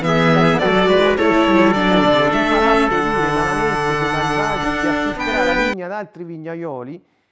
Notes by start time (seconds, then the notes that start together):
0.00 E3 B3 E5
0.07 G#4
0.58 F#3 F#4 A4 D5
0.88 G#3 B4
1.17 A3 E4 A4 C#5
1.48 G3
1.73 F#3 D4 D5
2.05 D3
2.31 A3 E5
2.60 C#4
2.90 D3 D4 F#5
4.63 D4
5.15 B3 B4 G5